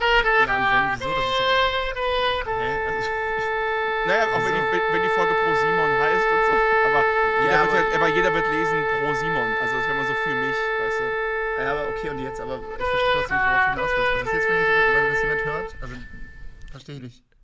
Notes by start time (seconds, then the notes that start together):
0.00 A#4
0.23 A4
0.47 G4
1.00 C5
1.95 B4
2.46 A4
12.79 B4
13.29 F#4
13.76 B4
14.25 A4